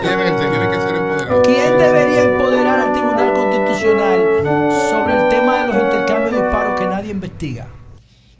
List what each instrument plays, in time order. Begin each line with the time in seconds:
0.00 tuba F#3, trombone C#4, horn A#4, trumpet F#5
1.27 trombone B3, tuba B3, horn F#4, trumpet D5
2.55 trombone D4
3.16 tuba G3, horn B4, trumpet E5
3.80 tuba A3, trombone C#4, horn A4
4.43 trombone D4, tuba D4, trumpet F#5
4.73 tuba C#4
5.05 tuba B3, horn B4, trumpet G5
5.69 tuba A#3, trombone C#4, horn C#5, trumpet F#5
6.14 trumpet E5
6.29 tuba B3, horn B4, trumpet D5
6.35 trombone F#4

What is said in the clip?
lleven el tema. Tienen que ser empoderados. ¿Quién debería empoderar al Tribunal Constitucional sobre el tema de los intercambios de disparos que nadie investiga?